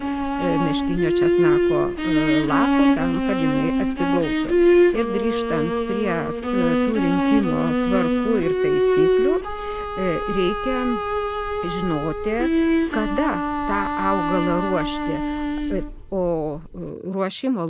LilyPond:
\new Staff \with { instrumentName = "viola" } { \time 4/4 \tempo 4 = 121 cis'2 f'2 | dis'4 cis'4 c'2 | cis'8 dis'8 f'4 ais2~ | ais4 b4 cis'4 b4~ |
b4 fis'2 gis'4~ | gis'1~ | gis'4 e'4 d'2~ | d'1 | }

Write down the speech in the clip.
e, meškinio česnako e, lapų tam, kad jinai atsigautų. Ir grįžtant prie e, tų rinkimo tvarkų ir taisyklių, reikia žinoti, kada tą augalą ruošti. O ruošimo